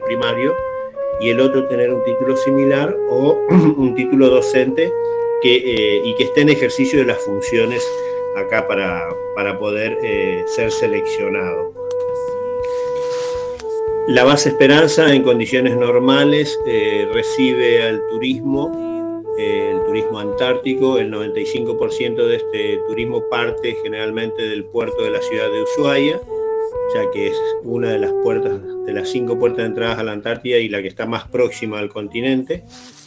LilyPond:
\new Staff \with { instrumentName = "horn" } { \time 4/4 \tempo 4 = 64 c''4 cis''4 c''4 gis'4 | fis'8 gis'8 ais'4 b'2~ | b'2~ b'8 a'4.~ | a'8 b'2 a'4.~ |
a'8 b'4 a'2 e'8~ | e'8 a'4 b'8 g'8 a'4.~ | a'2~ a'8 b'4. | a'8 b'8 a'8 g'4 fis'4. | }